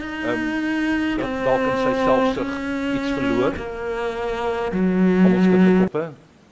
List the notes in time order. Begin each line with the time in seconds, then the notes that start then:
0.00 D#4
1.21 C4
2.35 C#4
3.56 A#3
4.71 F#3